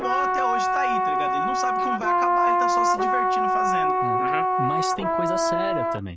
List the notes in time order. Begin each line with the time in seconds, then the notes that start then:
0.00 F#4
2.00 F4
2.98 F#4
5.00 E4